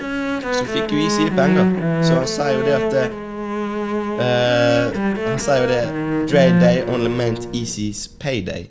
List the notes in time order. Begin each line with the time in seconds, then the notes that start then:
0.00 C#4
0.42 B3
0.66 A3
0.89 G#3
1.30 F#3
1.80 E3
2.22 A3
3.10 G#3
4.46 C#4
4.94 G3
5.16 A3
5.40 A#3
5.83 D#3
6.31 F3
6.77 A#2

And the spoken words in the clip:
så fikk jo Easy penger. Så han sier jo det at eh, eh, Han sier jo det Dre Day only meant Easys payday.